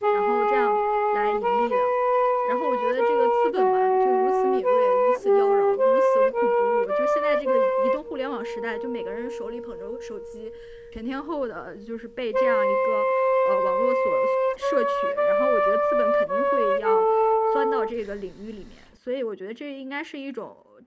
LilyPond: \new Staff \with { instrumentName = "saxophone" } { \time 4/4 \tempo 4 = 107 gis'2~ gis'8 ais'8 b'4~ | b'4~ b'16 ais'4 fis'4.~ fis'16~ | fis'16 b'4 g'4 c''4 ais'8.~ | ais'16 d''4 c''4 ais'4.~ ais'16~ |
ais'1~ | ais'2 c''2~ | c''2 cis''4 d''4~ | d''4 cis''4 a'2 | }